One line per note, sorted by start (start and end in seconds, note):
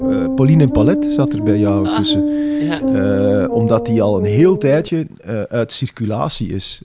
0.00 0.69 C4
0.69 1.38 D4
1.38 2.07 D#4
2.07 2.77 D4
2.80 3.48 C4
3.48 4.16 A#3
4.16 4.86 G#3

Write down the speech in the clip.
Eh, Pauline en Palet zat er bij jou Ah. tussen. Ja. Eh, omdat die al een heel tijdje eh, uit circulatie is.